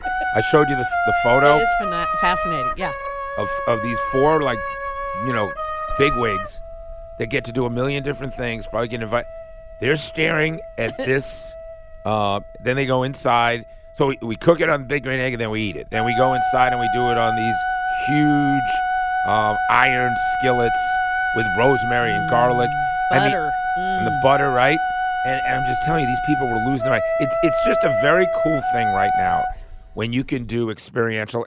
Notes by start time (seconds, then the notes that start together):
0.02 F#5
0.90 F5
1.82 D#5
2.79 C#5
5.55 D#5
6.46 E5
15.91 F#5
26.78 E5
28.60 F#5